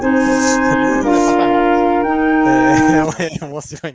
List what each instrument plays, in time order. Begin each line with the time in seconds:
0.00 tuba C4, clarinet D#4, flute C5 G#5
1.02 tuba D4, clarinet F4, flute A#4 F5
2.03 tuba D#4, clarinet D#4, flute G5